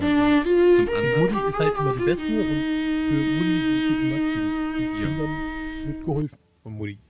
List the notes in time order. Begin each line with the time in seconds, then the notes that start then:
0.01 D4
0.44 F4
0.87 A#4
1.33 G4
1.53 G#4
1.75 G4
1.98 F4
2.17 D#4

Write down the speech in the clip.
Nein. Zum Und anderen. Mutti ist halt immer die Beste und für Mutti sind wir immer Kind. Und Ja. Kindern wird geholfen von Mutti.